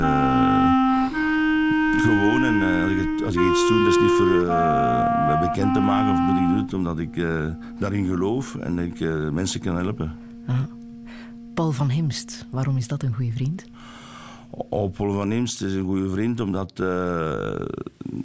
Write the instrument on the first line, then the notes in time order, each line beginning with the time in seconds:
clarinet
0.00 C4
1.11 D#4
3.34 F4
4.45 A#3
5.58 C4
6.68 A#3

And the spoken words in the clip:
eh, gewoon en eh, als, ik, als ik iets doe, dat is niet voor eh, me bekend te maken of moet ik doen omdat ik eh, daarin geloof en dat ik eh, mensen kan helpen. Paul van Himst, waarom is dat een goede vriend? Oh, Paul van Imst is een goede vriend, omdat eh,